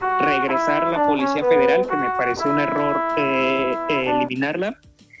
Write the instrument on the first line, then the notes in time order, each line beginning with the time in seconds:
trombone
0.01 F#4
0.48 E4
0.94 D4
1.18 C#4
1.40 B3
1.89 F#4
2.39 E4
4.06 D4